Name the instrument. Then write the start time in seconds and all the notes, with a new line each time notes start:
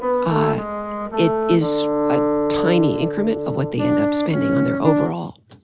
bassoon
0.00 B3
0.29 A3
0.56 G#3
1.11 A3
1.59 D3
3.77 D4
4.30 C#4
4.82 D4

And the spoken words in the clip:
uh, it is a tiny increment of what they end up spending on their overall